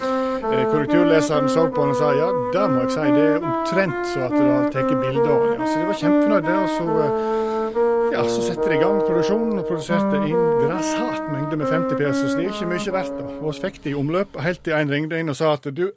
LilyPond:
\new Staff \with { instrumentName = "bassoon" } { \time 4/4 \tempo 4 = 140 c'4 a4 d'4 c'4 | b2 c'4 d'4 | e'4 f'4 d'4 c'4 | ais4 dis'4 d'4 dis'4 |
a2 ais4 ais,4 | dis2. g4 | ais4 dis'2 c'4 | cis'4 gis4 cis2 | }